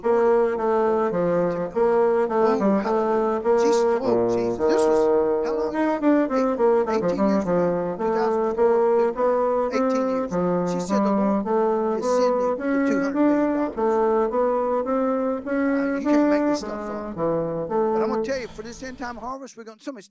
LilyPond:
\new Staff \with { instrumentName = "bassoon" } { \time 4/4 \tempo 4 = 105 ais4 a4 f4 ais4 | a8 g8 a4 ais4 ais,4 | dis2 dis'8 d'8 c'8 ais8 | a16 f16 g8 f4 a4 ais4 |
b4 c'4 f4 g4 | a4 b4 cis'4 d'4 | a4 b4 c'4 cis'4 | d'4 gis4 e4 a4 | }